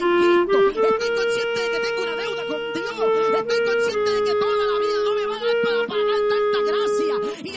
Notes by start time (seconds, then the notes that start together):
0.00 F4
0.46 G4
0.74 A4
0.98 A#4
2.96 A4
3.44 A#4
3.91 G#4
5.39 A#4
5.90 G#4